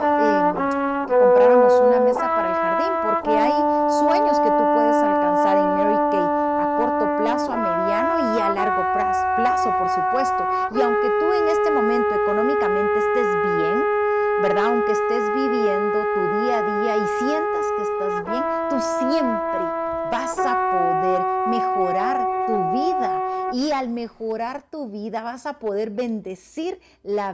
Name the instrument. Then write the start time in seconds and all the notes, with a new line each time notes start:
trombone
0.00 D4
0.56 C#4
1.08 B3
2.18 E4
3.23 D4
7.53 E4
8.57 F#4
10.74 G#4
18.26 E4
20.36 F#4